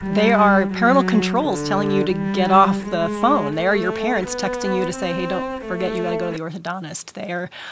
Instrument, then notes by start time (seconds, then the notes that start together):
cello
0.01 G3
0.70 F#3
1.42 D3
2.09 G3
2.83 G#3
3.52 A3
4.23 B3
4.91 C4
5.61 A3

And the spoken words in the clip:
They are parental controls telling you to get off the phone. They are your parents texting you to say, "Hey, don't forget you got to go to the orthodontist." They are